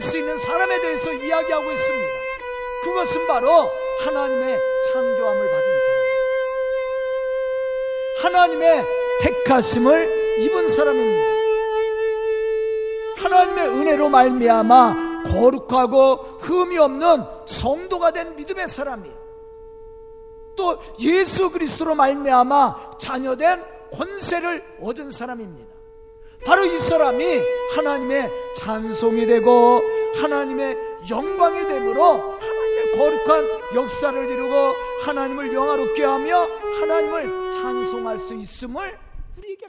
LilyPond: \new Staff \with { instrumentName = "violin" } { \time 4/4 \tempo 4 = 50 b'4 c''4 b'4 c''4~ | c''2. b'4 | a'2. g'4 | e'4 a'2.~ |
a'1~ | a'2 b'2 | a'2 g'4 a'4 | b'4. a'4 gis'8 fis'4 | }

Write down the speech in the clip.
수 있는 사람에 대해서 이야기하고 있습니다. 그것은 바로 하나님의 창조함을 받은 사람이에요. 하나님의 택하심을 입은 사람입니다. 하나님의 은혜로 말미암아 거룩하고 흠이 없는 성도가 된 믿음의 사람이에요. 또 예수 그리스도로 말미암아 자녀된 권세를 얻은 사람입니다. 바로 이 사람이 하나님의 찬송이 되고 하나님의 영광이 되므로 하나님의 거룩한 역사를 이루고 하나님을 영화롭게 하며 하나님을 찬송할 수 있음을 우리에게